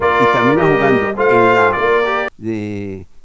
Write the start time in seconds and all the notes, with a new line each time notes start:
0.00 A#3 F4 A#4 D5
0.56 G3 G4 D#5
1.16 A3 F4 C5 F5
1.72 A#3 A#4 D5
2.04 G4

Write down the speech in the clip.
y termina jugando en la en